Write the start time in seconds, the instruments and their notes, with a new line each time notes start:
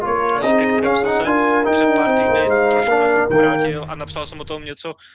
0.00 tuba A#3, trombone F4, horn A#4, trumpet C#5
0.41 tuba C4, trombone D#4, horn G#4, trumpet D#5
0.82 trombone C#4, tuba C#4, trumpet F5
1.04 trombone D#4, trumpet F#5
1.24 tuba D4, trombone F4, horn A#4, trumpet G#5
1.64 trombone D#4, tuba D#4, trumpet G5
1.85 tuba D4
2.05 tuba C4, horn C5
2.28 tuba A#3
2.45 tuba G#3, trumpet F5
2.85 tuba A#3, trombone D4, horn A#4
3.29 tuba D#3, trombone A#3, trumpet G5